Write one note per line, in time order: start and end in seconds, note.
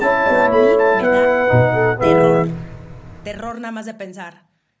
0.00 0.25 C#4
0.00 1.47 E4
0.00 1.01 C#5
0.00 0.50 A5
0.29 0.51 B3
0.51 1.00 A3
0.51 0.76 B5
0.78 1.02 A5
1.00 1.49 B3
1.00 1.73 B4
1.00 1.99 F#5
1.47 2.01 B2
1.47 1.96 D#4
1.73 1.98 A4
1.96 2.51 E3
1.96 2.46 B3
1.96 2.51 G#4
1.96 2.49 E5